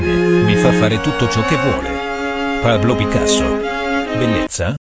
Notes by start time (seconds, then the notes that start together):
0.00 F3 F4 G#4 G#5
0.49 D#4
0.89 A#3 C#4 C#5 F#5
1.36 C4
1.81 C#4 G#4 F5
2.72 G#3 C4 D#5
3.60 C#4 F5
4.05 C4 D#4 D#5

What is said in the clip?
me, mi fa fare tutto ciò che vuole. Pablo Picasso. Bellezza?